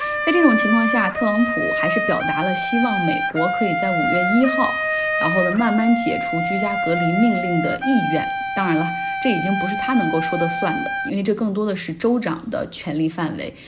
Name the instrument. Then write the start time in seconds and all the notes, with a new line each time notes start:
trumpet
0.00 D5
1.14 D#5
2.20 G5
3.35 F5
4.43 D#5
5.57 F5
7.80 G5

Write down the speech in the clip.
在这种情况下，特朗普还是表达了希望美国可以在五月一号，然后呢慢慢解除居家隔离命令的意愿。当然了，这已经不是他能够说的算的，因为这更多的是州长的权力范围。